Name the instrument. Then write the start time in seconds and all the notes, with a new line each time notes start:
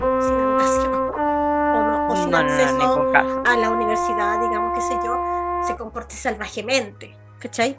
trombone
0.00 C4
1.15 D4
2.32 C4
3.47 F4